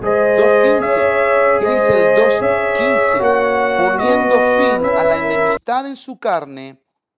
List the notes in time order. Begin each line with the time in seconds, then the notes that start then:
0.00 G#3 G#4 C5 D#5
0.80 C#4 C#5 E5
1.60 G#3 C5 D#5
2.39 C#4 C#5 E5
3.19 A#3 F#4 F#5
3.98 B3 B4 D#5
4.79 C#4 E4 E5
5.21 A#4